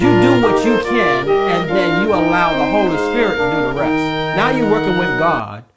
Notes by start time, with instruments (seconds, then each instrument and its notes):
0.00 tuba A#2, saxophone D4, viola F4, oboe A#4
0.39 tuba A#3, saxophone D#4, viola G4
0.62 viola A4, oboe C5
0.83 saxophone F4, viola A#4, oboe D5
1.23 tuba G3, saxophone G4, oboe D#5
1.65 tuba D4, saxophone F4, oboe F5
2.07 saxophone D#4, tuba D#4, oboe G5
2.50 tuba C4, viola C5
2.91 tuba G#3, oboe F5
3.34 tuba A#3, saxophone D4, viola A#4
3.75 tuba D#3, saxophone D#4, oboe G5
4.60 oboe F#5
5.01 tuba F#3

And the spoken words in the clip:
you do what you can and then you allow the Holy Spirit to do the rest. Now you're working with God